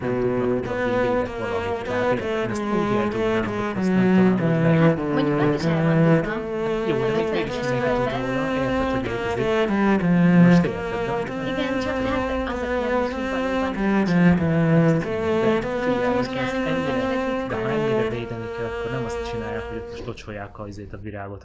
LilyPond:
\new Staff \with { instrumentName = "cello" } { \time 4/4 \tempo 4 = 96 b,4 b4 ais4 b8 a8 | gis4 a8 gis8 fis4 e4 | d4 e4 a2 | b4 c'4. ais8 a8 g8 |
f4 ais4 c'2 | b4 c'4 g8 f8 e4 | a4 b4 c'2 | a4 ais2. | }